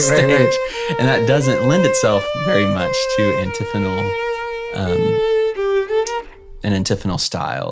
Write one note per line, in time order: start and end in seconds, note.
0.00 0.69 C5
0.72 1.40 A#4
1.40 2.08 C5
2.08 2.77 D5
2.77 3.44 C5
3.44 4.82 A#4
4.86 5.55 A4
5.55 5.88 G4
5.88 6.06 A4
6.06 6.23 A#4